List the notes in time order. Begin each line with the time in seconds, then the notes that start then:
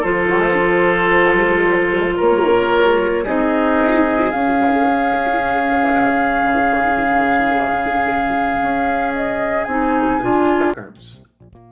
0.00 F3 F4 A4 C5
2.17 A#3 A#4 C#5
3.24 C4 D#4 G#4 D#5
4.31 C#4 F5
6.43 C#3
8.61 C#4
9.15 D#5
9.64 C4 D#4 G#5
10.21 D4 F4